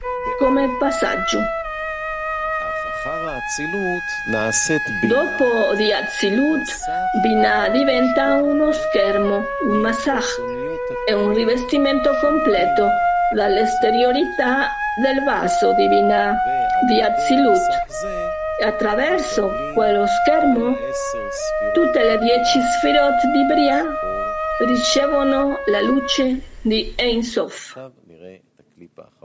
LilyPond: \new Staff \with { instrumentName = "flute" } { \time 4/4 \tempo 4 = 73 b'4 e''4 dis''2 | gis''1~ | gis''16 fis''4 e''4 dis''4 cis''8.~ | cis''16 b'2 dis''4 f''8.~ |
f''16 fis''4 gis''4. f''4 fis''16~ | fis''8. f''4 dis''2~ dis''16 | f''4 cis''4 dis''4 f''4~ | f''4 dis''2 cis''4 | }